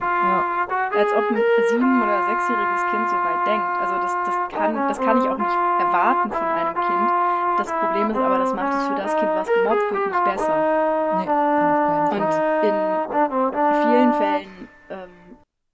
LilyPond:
\new Staff \with { instrumentName = "trombone" } { \time 4/4 \tempo 4 = 133 f'4. fis'8 gis'4 ais'4 | f'1~ | f'2 dis'8 cis'8 c'4 | f'2 e'4 f'4~ |
f'4 e'4 c'4 cis'4 | dis'4 ais'8 gis'8 g'8 f'8 dis'4~ | dis'4 d'2 dis'4~ | dis'4 d'8 c'8 d'2 | }